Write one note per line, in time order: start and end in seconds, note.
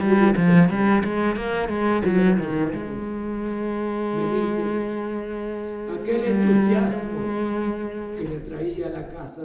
0.00 0.34 G3
0.36 0.69 F3
0.69 1.03 G3
1.04 1.36 G#3
1.36 1.68 A#3
1.68 2.02 G#3
2.04 2.38 F#3
2.38 2.72 D#3
2.72 6.25 G#3
6.25 6.90 G3
6.90 8.25 G#3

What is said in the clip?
muy empezó. Cierre los ojos. Medite. Aquel entusiasmo que le traía a la casa